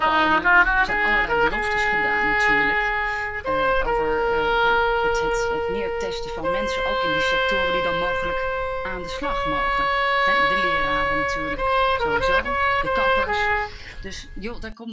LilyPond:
\new Staff \with { instrumentName = "oboe" } { \time 4/4 \tempo 4 = 140 dis'4 f'8 fis'8 gis'4 ais'8 gis'8~ | gis'1 | c''4 ais'2.~ | ais'2. c''4~ |
c''1~ | c''4. cis''2~ cis''8~ | cis''2. c''4 | ais'8 c''8 cis''4 c''4 gis'4 | }